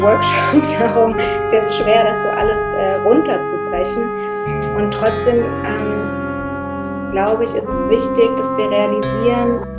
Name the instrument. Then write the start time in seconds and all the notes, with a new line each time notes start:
trombone
0.00 F4
0.55 D#4
1.11 G#4
5.38 C#4
7.63 C4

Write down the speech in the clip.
Workshop. Darum ist jetzt schwer, das so alles äh, runterzubrechen. Und trotzdem ähm, glaube ich, ist es wichtig, dass wir realisieren,